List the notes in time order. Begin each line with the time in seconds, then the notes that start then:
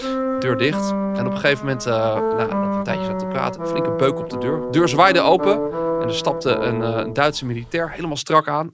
0.00 C4
0.70 G3
1.41 G#3
2.13 A3
2.49 G3
2.86 F#3
3.57 E3
4.28 B2
5.00 C#3
5.36 D3
5.70 E3
6.44 A2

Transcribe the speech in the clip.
deur dicht. En op een gegeven moment, uh, nou, dat we een tijdje zaten te praten, flinke beuk op de deur. Deur zwaaide open en er stapte een, uh, een Duitse militair helemaal strak aan.